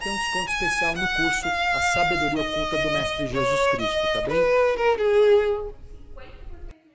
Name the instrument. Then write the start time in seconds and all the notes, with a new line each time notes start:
violin
0.00 A#5
0.47 G#5
0.95 F#5
1.42 F5
2.35 D#5
3.33 C#5
3.78 D#5
4.29 B4
4.76 A#4
4.98 G#4